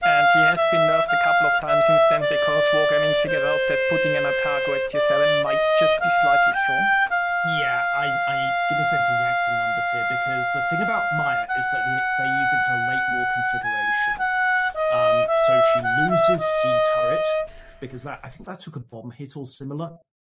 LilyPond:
\new Staff \with { instrumentName = "clarinet" } { \time 4/4 \tempo 4 = 110 f''4 e''4 f''4 e''4 | d''2 c''2~ | c''4 d''4 dis''4 f''4 | g''4 f''2.~ |
f''1~ | f''4 fis''2.~ | fis''4 gis''4 fis''4 dis''4 | e''4 fis''8 e''8 dis''2 | }